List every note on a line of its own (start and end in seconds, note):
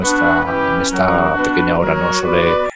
0.00 0.44 B3
0.00 0.43 D4
0.00 0.45 F#4
0.00 0.90 B4
0.43 0.91 E3
0.43 1.32 C#4
0.43 0.90 G4
0.90 1.35 F#3
0.90 1.80 F#4
0.90 1.35 A#4
1.32 1.80 B2
1.32 1.78 D4
1.32 1.82 B4
1.80 2.24 F#3
1.80 2.70 F#4
1.80 2.23 A#4
1.80 2.25 C#5
2.23 2.69 B3
2.23 2.68 B4
2.23 2.70 D5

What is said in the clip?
Esta, en esta pequeña hora, ¿no? Sobre,